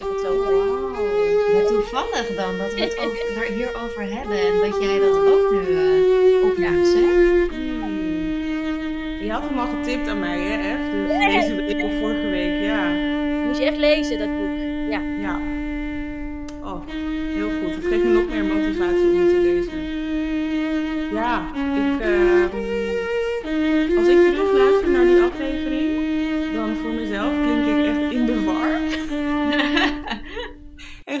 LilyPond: \new Staff \with { instrumentName = "viola" } { \time 4/4 \tempo 4 = 64 g'4 gis'4 ais'2~ | ais'8 gis'8 g'4 fis'4 f'4 | dis'2 d'2~ | d'1~ |
d'2 dis'4 f'8 dis'8 | f'4 dis'2 cis'8 f'8 | ais'4 dis'8 f'8 g'8 f'8 dis'4~ | dis'4 d'4 dis'4 d'4 | }